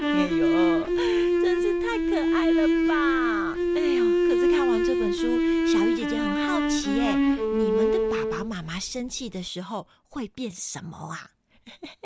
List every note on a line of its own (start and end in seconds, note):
0.00 0.27 D4
0.28 0.83 E4
0.86 1.91 F4
1.91 3.55 E4
3.55 5.17 F4
5.17 5.99 E4
6.00 6.82 D4
6.84 7.37 C#4
7.37 8.46 A3